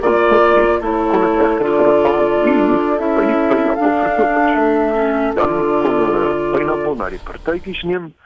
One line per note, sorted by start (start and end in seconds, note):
0.00 0.79 A#3
0.00 0.81 F4
0.00 0.80 D5
0.00 0.82 D5
0.80 1.59 A3
0.80 1.60 E4
0.80 6.92 A4
0.80 1.60 C#5
1.59 2.38 D3
1.59 2.98 F4
1.59 2.98 D5
2.40 2.99 D4
2.98 3.78 C#4
2.98 3.77 E4
2.98 3.75 E5
3.75 4.94 D4
3.75 4.55 D4
3.75 4.53 F5
4.53 5.34 A3
4.53 5.32 E5
4.94 5.33 C#4
5.35 6.93 D3
5.35 6.93 F4
5.35 6.94 D5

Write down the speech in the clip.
kon koop nie, kon dit egter vir 'n aand hier by die pynappelverkopers. Dan kon hulle 'n pynappel na die partytjies neem,